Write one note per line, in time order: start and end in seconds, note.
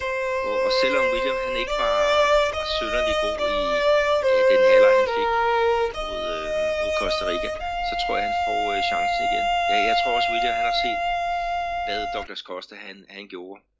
0.00 1.67 C5
1.67 2.51 D5
2.53 3.37 D#5
3.38 4.22 D5
4.22 5.06 C5
5.06 5.90 A#4
5.93 7.59 D#5
7.59 12.24 F5